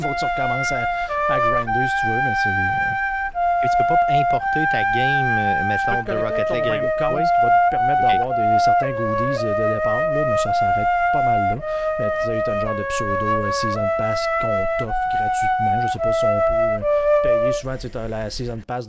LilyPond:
\new Staff \with { instrumentName = "flute" } { \time 4/4 \tempo 4 = 109 f''2 d''4 g''4~ | g''2 f''2 | g''2. dis''4~ | dis''4 f''4 fis''4 f''4 |
cis''4 dis''2 f''4~ | f''4 dis''2 cis''4~ | cis''4 e''2 fis''4~ | fis''4 e''4. d''4. | }